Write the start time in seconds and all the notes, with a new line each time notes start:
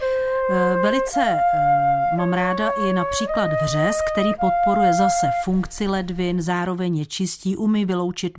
0.00 C5
1.12 F5
2.18 C#5
3.27 D#5
4.37 F5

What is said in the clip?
Eh, velice eh, mám ráda i například vřez, který podporuje zase funkci ledvin, zároveň je čistí, umí vyloučit